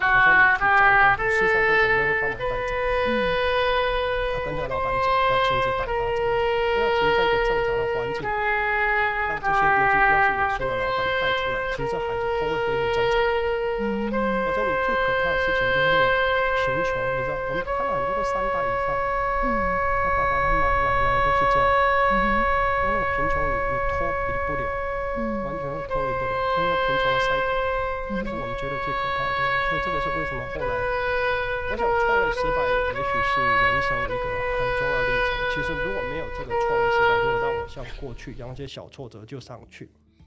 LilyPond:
\new Staff \with { instrumentName = "oboe" } { \time 4/4 \tempo 4 = 51 fis'8 g'8 a'4 b'2 | c''4 ais'2 gis'4 | g'4 c''4 ais'2 | c''2. cis''4~ |
cis''1~ | cis''2 c''2 | cis''2 b'4 ais'8 b'8 | cis''4 b'2 ais'4 | }